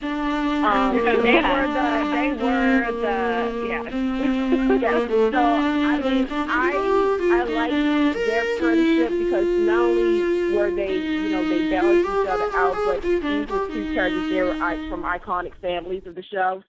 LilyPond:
\new Staff \with { instrumentName = "viola" } { \time 4/4 \tempo 4 = 127 d'4. c'8 ais4 d'4~ | d'4 c'4 ais2~ | ais16 c'2 ais8 a8 d'8.~ | d'8. c'8 d'8 dis'16 f'16 g'4 f'8 dis'16~ |
dis'16 d'4 ais'4 e'4 f'8.~ | f'2. dis'4~ | dis'4 f'8 g'8 gis'8 g'8 gis'8 f'8 | d'8 g'8 dis'2. | }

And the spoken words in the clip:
Um, they Yeah. were the they were the yes. yeah. So I mean, I I like their friendship because not only were they, you know, they balanced each other out, but these were two characters. They were i- from iconic families of the show.